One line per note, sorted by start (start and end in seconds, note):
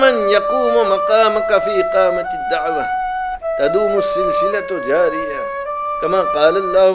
0.00 1.12 D5
1.12 2.23 E5
2.23 3.36 F#5
3.41 3.96 E5
3.96 4.52 D5
4.52 5.65 C#5
5.65 6.78 D5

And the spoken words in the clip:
من يقوم مقامك في إقامة الدعوة. تدوم السلسلة جارية. كما قال الله